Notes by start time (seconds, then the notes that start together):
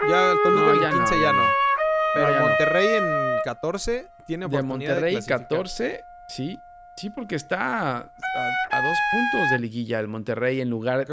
0.00 G#4
0.89 C#5
1.77 D#5
3.46 F5
8.22 F#5
8.70 G#5